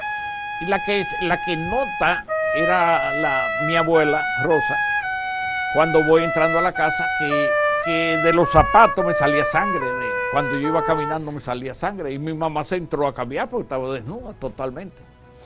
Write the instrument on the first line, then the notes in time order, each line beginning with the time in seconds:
trumpet
0.00 G#5
2.27 D#5
2.78 E5
3.93 F#5
4.49 G#5
5.02 F#5
6.15 E5
6.74 F#5
7.29 D5
7.83 E5
8.41 C#5
8.98 D5
9.53 C#5
9.80 B4
10.63 A4